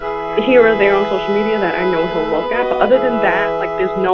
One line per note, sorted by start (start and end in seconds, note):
0.00 1.58 E3
0.00 2.51 G#4
0.00 4.06 B4
0.00 2.48 E5
1.62 2.09 E4
2.09 2.39 A3
2.40 2.89 B3
2.50 2.90 F#4
2.50 2.90 D#5
2.89 4.09 E3
2.89 4.09 G#4
2.89 4.09 E5